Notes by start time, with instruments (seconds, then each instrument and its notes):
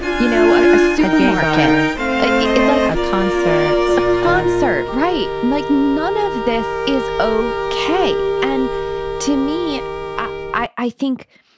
0.00 cello D4, violin F4 G#5, viola F4
0.98 viola D#4, cello D#4, violin A#4 G5
1.95 cello A3, viola C4, violin C5 F5
2.44 violin D#5
2.92 cello A#3, viola F4, violin A#4 D5
3.91 cello A#2
4.37 violin D#5
4.87 cello D#3, viola G4